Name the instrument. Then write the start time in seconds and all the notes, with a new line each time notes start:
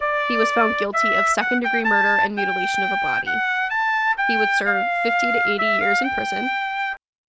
trumpet
0.00 D5
0.92 E5
1.39 F#5
1.63 G5
1.84 A5
2.36 G5
3.25 F#5
3.70 A5
4.17 G5
4.65 F5
5.58 E5
5.80 F5
6.04 G5